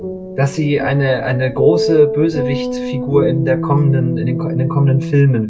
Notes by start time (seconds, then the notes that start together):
0.00 F#3
0.79 C#4
1.56 A3
2.34 B3
3.10 E3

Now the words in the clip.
dass sie eine, eine große Bösewicht-Figur in der kommenden, in den, in den kommenden Filmen